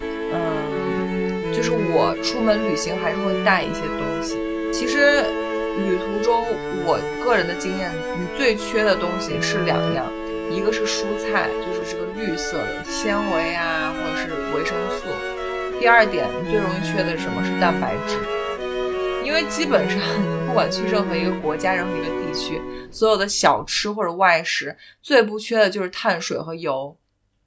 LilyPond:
<<
  \new Staff \with { instrumentName = "violin" } { \time 4/4 \tempo 4 = 84 a'2 b'4 cis''4 | d''4 e''4 cis''2~ | cis''4 fis''2. | e''4 d''4 cis''2~ |
cis''4 fis''4 a''4 gis''8 fis''8 | e''4 fis''8 e''8 dis''4 gis''4 | fis''4 e''4 dis''4 e''8 fis''8 | cis''2 b'2 | }
  \new Staff \with { instrumentName = "violin" } { \time 4/4 e'4 fis'8 a'4 gis'8 a'4~ | a'4 b'4 a'2~ | a'2. b'4~ | b'4 gis'4 a'2~ |
a'2 cis''4 dis''4 | cis''2 b'2 | ais'4 b'8 cis''8 dis''8 cis''8 b'4~ | b'4 ais'4 fis'2 | }
  \new Staff \with { instrumentName = "viola" } { \time 4/4 cis'2 e'2 | fis'4 e'2.~ | e'4 d'2. | e'1~ |
e'4 d'4 e'4 dis'4 | gis'4 fis'2 e'8 dis'8 | cis'4 gis'4 fis'4 gis'4~ | gis'4 fis'8 e'8 d'2 | }
  \new Staff \with { instrumentName = "cello" } { \time 4/4 a8 gis8 fis4 e4 a4 | gis8 fis8 gis4 a2~ | a4 d4 d'8 cis'8 b8 a8 | gis4 e4 a2~ |
a4 d'4 cis'4 c'4 | cis'8 b8 ais4 b4 e4 | fis4 gis8 ais8 b8 ais8 gis8 fis8 | e4 fis4 b,2 | }
>>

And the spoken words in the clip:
嗯，就是我出门旅行还是会带一些东西。其实旅途中，我个人的经验，你最缺的东西是两样，一个是蔬菜，就是这个绿色的纤维啊，或者是维生素。第二点，你最容易缺的是什么？是蛋白质。因为基本上 你不管去任何一个国家、任何一个地区，所有的小吃或者外食，最不缺的就是碳水和油。